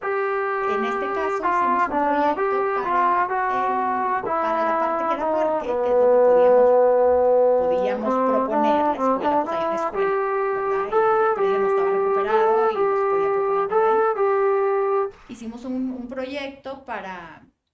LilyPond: \new Staff \with { instrumentName = "trombone" } { \time 4/4 \tempo 4 = 127 g'2. f'4 | d'4 g'4 f'4 fis'4~ | fis'4 e'2 dis'4 | b1~ |
b4 c'4 d'4 c'8 d'8 | e'4 g'2 a'4 | g'2 a'4 g'4~ | g'4 a'4 g'2 | }